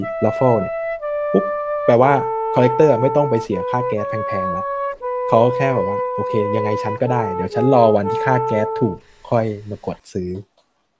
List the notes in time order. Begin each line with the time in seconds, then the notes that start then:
0.00 E5
0.99 D5
1.96 A4
3.50 B4
3.95 C#5
5.00 B4
7.01 A4
7.48 G#4
8.00 A4